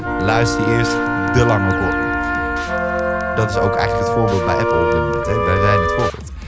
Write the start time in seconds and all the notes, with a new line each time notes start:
0.00 A#2 D4 F4 A#4
2.65 F3 A3 C5
3.51 A#3 D5
4.38 F4 A#4
5.22 B3 G#4 D5